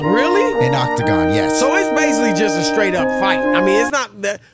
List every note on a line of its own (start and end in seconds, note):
0.00 0.50 D4
0.00 0.51 F4
0.00 2.90 A#4
0.00 0.98 A#5
0.52 1.00 A#3
0.52 1.01 D4
0.98 1.96 D#4
0.98 3.43 D#4
0.98 2.92 G5
1.96 2.93 D4
2.92 3.41 C4
2.92 3.89 C5
2.92 3.90 G#5
3.41 3.89 D4
3.41 3.90 F4